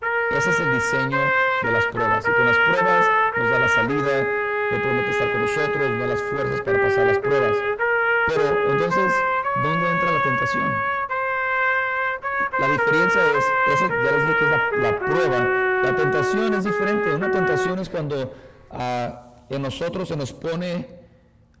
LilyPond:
\new Staff \with { instrumentName = "trumpet" } { \time 4/4 \tempo 4 = 108 ais'2 c''4 ais'8 a'8 | ais'4 a'4 ais'4 gis'4~ | gis'1 | g'4 gis'4 ais'4 gis'4 |
c''4 cis''2. | c''2 cis''8 c''8 ais'4 | c''4 ais'4. gis'8 fis'4~ | fis'2 gis'4 fis'4 | }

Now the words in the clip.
Ese es el diseño de las pruebas. Y con las pruebas nos da la salida, Él promete estar con nosotros, nos da las fuerzas para pasar las pruebas. Pero entonces, ¿dónde entra la tentación? La diferencia es, eso ya les dije que es la, prueba, la tentación es diferente. Una tentación es cuando ah, en nosotros se nos pone